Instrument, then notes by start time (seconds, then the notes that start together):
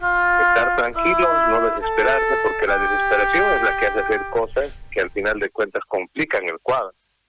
oboe
0.00 F4
0.93 E4
1.80 A4
2.66 G4